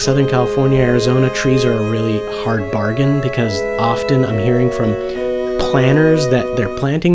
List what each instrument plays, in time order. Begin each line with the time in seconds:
0.00 tuba G#3, viola G#4, horn C5, violin D#5
2.56 tuba C#4, horn C#5, violin E5
3.44 tuba G#3, horn B4
4.27 tuba A#3, viola F#4, horn C#5
5.14 tuba B3, horn B4, violin D#5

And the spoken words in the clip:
Southern California, Arizona, trees are a really hard bargain because often I'm hearing from planters that they're planting